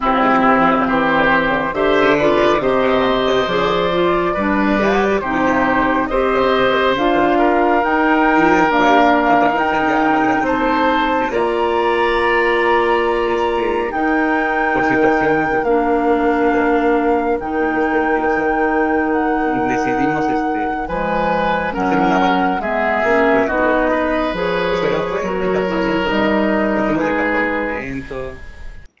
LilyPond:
<<
  \new Staff \with { instrumentName = "flute" } { \time 4/4 \tempo 4 = 69 g'4 c''4 e''8 d''8 dis''4 | d''2 c''4 dis''4 | f''4 g''4 f''4 g''4 | a''4 ais''2. |
g''2 f''2 | g''2 fis''2 | gis''4 fis''4 e''4 dis''4 | cis''2 dis''4 b'4 | }
  \new Staff \with { instrumentName = "oboe" } { \time 4/4 e'4 g'4 c''8 b'8 c''4~ | c''4 b'4 g'4 c''4~ | c''8 ais'2.~ ais'8 | c''4 d''2. |
ais'1~ | ais'1 | b'4 ais'4 gis'4 fis'8 b'8~ | b'4 ais'2 gis'4 | }
  \new Staff \with { instrumentName = "clarinet" } { \time 4/4 c'2 g'8 f'8 g'4 | gis'8 f'8 d'8 g'8 dis'4 g'4 | f'4 dis'4 ais4 dis'4~ | dis'4 f'2. |
dis'2 d'2 | dis'1 | gis4 cis'4 b8 cis'8 dis'4 | gis'4 fis'8 e'8 dis'2 | }
  \new Staff \with { instrumentName = "bassoon" } { \time 4/4 c'4 e4 d4 c4 | f4 g4 c4 c'4 | d'4 dis'4 d'4 dis'4 | c'4 ais2. |
dis'4 dis4 ais2 | dis1 | f4 fis4 gis8 ais8 b4 | f4 fis4 g4 gis4 | }
>>